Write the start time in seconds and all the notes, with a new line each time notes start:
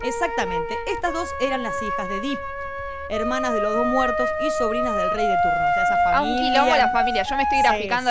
0.00 A#4
1.05 C#5
3.10 D#5
5.15 F5
6.21 F#5
7.24 G#5